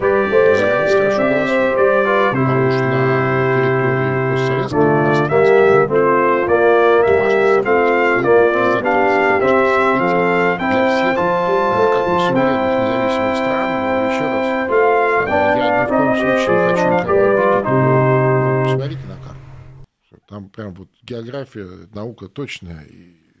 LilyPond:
<<
  \new Staff \with { instrumentName = "trumpet" } { \time 4/4 \tempo 4 = 102 d''2 e''4 d''4 | c''1 | d''4 e''4 c''4 d''4 | e''4 f''4 d''4 f''4 |
e''4 f''4 g''4 a''4~ | a''4 g''2.~ | g''4 f''4 g''8 f''8 dis''4 | d''8 dis''16 f''16 d''4 c''2 | }
  \new Staff \with { instrumentName = "horn" } { \time 4/4 b'8 c''8 d''4. c''4 b'8 | g'1 | f'4 g'4 f'2 | g'4 f'2 g'4~ |
g'4 a'4 c''2~ | c''1~ | c''2 d''4. c''8~ | c''4 b'4 g'2 | }
  \new Staff \with { instrumentName = "trombone" } { \time 4/4 g'2.~ g'8 f'8 | e'1 | a4 ais4 c'4 ais4~ | ais4 c'4 ais8 c'8 d'4 |
c'2 e'4 f'4~ | f'4 e'2.~ | e'4 f'4 d'4 dis'8 g'8 | gis'8 d'8 g'8 f'8 dis'2 | }
  \new Staff \with { instrumentName = "tuba" } { \time 4/4 g8 a8 b8 g8 c'4 g4 | c1 | d4 g4 a4 ais4 | g4 a4 ais4 b4 |
c'4 f4 c'4 f8 g8 | a8 f8 c'2.~ | c'4 a4 b4 c'4 | f4 g4 c2 | }
>>